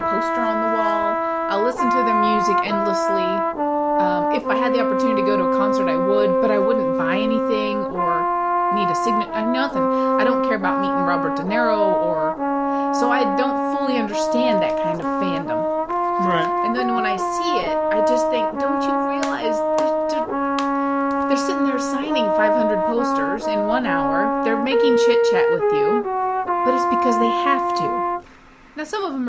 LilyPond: \new Staff \with { instrumentName = "trombone" } { \time 4/4 \tempo 4 = 68 e'2 f'4 e'4 | d'4 c'2.~ | c'4 f'4. e'8 c'4 | cis'4 dis'4 cis'2 |
dis'4 cis'8 dis'8 f'4 fis'8 f'8 | dis'4 cis'4 dis'4 cis'4~ | cis'4 dis'4 cis'8 dis'8 cis'4 | ais'4 gis'8 fis'8 f'2 | }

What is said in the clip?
poster on the wall. I'll listen to their music endlessly. Um, if I had the opportunity to go to a concert, I would, but I wouldn't buy anything or need a signature. I nothing. I don't care about meeting Robert De Niro or. So I don't fully understand that kind of fandom. Right. And then when I see it, I just think, don't you realize they're, they're, they're sitting there signing 500 posters in one hour? They're making chit chat with you, but it's because they have to. Now, some of them